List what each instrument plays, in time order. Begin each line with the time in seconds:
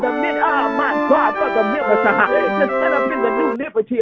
0.00 bassoon D4, trombone D4, saxophone A4, trumpet F#5
0.45 bassoon C#4, trombone E4, trumpet A5
0.89 bassoon D4, trombone F4, saxophone D5
1.33 bassoon E4, trombone G4, trumpet G5
1.78 bassoon A3, trombone A4, saxophone C5, trumpet F5
2.24 bassoon B3, trombone G4, saxophone D5, trumpet G5
2.46 bassoon G3
2.67 bassoon C4, saxophone C5, trumpet E5
3.10 trombone E4, saxophone G4, trumpet C5
3.35 bassoon A#3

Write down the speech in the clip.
the men. Oh my God, for the members to stand up in the new liberty